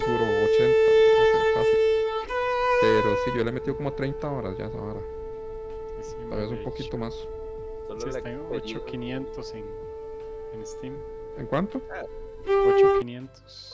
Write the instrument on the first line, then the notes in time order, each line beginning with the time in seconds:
violin
0.00 A4
2.28 B4
3.40 A4
12.46 G4